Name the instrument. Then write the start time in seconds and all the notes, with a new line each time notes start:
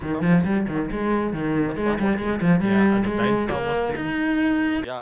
cello
0.02 D#3
0.21 F3
0.44 G3
0.68 D#3
0.91 G#3
1.33 D#3
1.76 G#3
1.99 G3
2.18 G#3
2.41 F3
2.60 G3
3.05 G#3
3.50 A#3
3.95 D#4